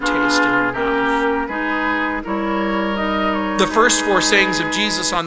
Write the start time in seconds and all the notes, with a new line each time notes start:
0.00 B3 D4 F4 G#4
0.72 A#3 C#4 G4 A#4
1.47 G#3 D#4 G#4 B4
2.23 G3 E4 A#4 C#5
2.95 D#4 D#5
3.33 C#5
3.67 G#3 G#4 B4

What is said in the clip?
taste in your mouth. The first four sayings of Jesus on